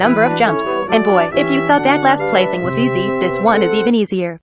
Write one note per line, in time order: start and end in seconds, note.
0.00 0.42 E3
0.00 0.20 E4
0.00 0.20 G4
0.00 0.45 B4
0.23 0.43 D4
0.23 0.43 F#4
0.42 0.63 A3
0.42 0.64 C#4
0.42 0.87 E4
0.42 0.88 C#5
0.63 0.85 G3
0.63 0.86 B3
0.86 1.29 F#3
0.86 1.08 A3
0.86 1.30 F#4
0.86 1.31 D5
1.10 1.31 D4
1.30 1.74 E3
1.30 1.75 C#4
1.30 1.73 G4
1.30 1.72 E5
1.72 2.17 D3
1.72 2.61 D4
1.72 2.15 F#4
1.72 2.16 F#5
2.15 2.61 G3
2.15 2.59 B4
2.15 2.40 F5
2.40 3.46 E5
2.59 3.05 C3
2.59 3.91 C4
2.59 3.46 G4
3.05 3.26 C4
3.26 3.48 B3
3.46 3.91 A3
3.46 3.90 A4
3.46 3.89 F#5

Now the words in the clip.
number of jumps. And boy, if you thought that last placing was easy, this one is even easier,